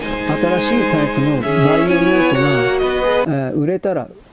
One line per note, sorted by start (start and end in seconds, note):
0.00 1.40 G#3
0.00 1.41 D#4
0.00 1.43 C5
0.00 1.40 G#5
1.42 1.88 C#4
1.42 2.12 C#4
1.42 1.86 G#4
1.42 1.88 E5
1.86 2.33 E4
1.86 2.79 C#5
1.86 2.34 G#5
2.12 2.35 B3
2.33 2.81 A#3
2.33 3.03 F#4
2.33 2.78 F#5
2.78 3.25 B3
2.78 3.25 B4
2.78 3.24 D#5
3.03 3.25 G#4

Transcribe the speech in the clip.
新しいタイプのバイオノートが、えー、売れたら、